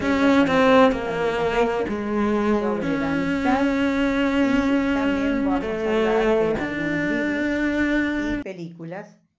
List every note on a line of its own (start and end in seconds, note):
0.00 0.47 C#4
0.47 0.92 C4
0.92 1.85 A#3
1.88 2.81 G#3
2.81 5.61 C#4
5.61 6.55 A3
6.59 8.42 D4